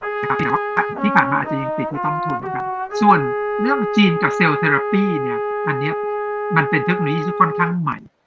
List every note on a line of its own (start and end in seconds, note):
0.02 0.97 G#4
0.97 1.44 C#4
1.44 1.93 D#4
1.94 2.41 F4
2.41 2.90 F#4
2.90 7.74 G#4